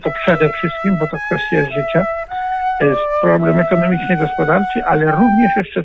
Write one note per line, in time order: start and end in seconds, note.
0.03 1.13 E5
1.13 1.69 G#5
1.70 2.26 E5
2.28 2.80 F#5
2.80 3.36 D5
3.38 3.90 E5
3.90 5.02 F#5
5.05 5.60 G5